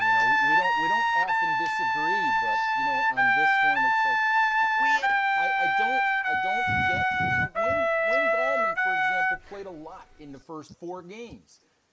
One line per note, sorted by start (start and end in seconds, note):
0.00 0.62 A5
0.62 1.24 A#5
1.27 3.14 A5
3.16 3.75 G5
3.75 5.00 A5
5.01 6.24 G5
6.24 7.49 F#5
7.55 8.76 E5
8.76 9.38 F#5